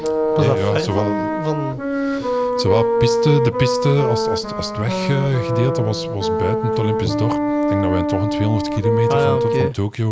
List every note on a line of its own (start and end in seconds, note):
0.00 0.87 D#3
0.87 1.75 D#4
1.76 2.21 C#4
2.21 2.64 B3
2.64 3.51 A#3
3.51 3.95 B3
3.96 4.40 A3
4.42 4.85 G#3
4.85 5.29 F#3
5.30 6.18 E3
6.18 7.05 A3
7.05 8.81 D4
8.81 9.69 A#3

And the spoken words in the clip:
Was dat ja, ver zowel- van, van... Zowel piste, de piste als, als, als het weggedeelte was, was buiten het Olympisch dorp. Ik denk dat wij toch een 200 kilometer Ah ja, van, van Tokio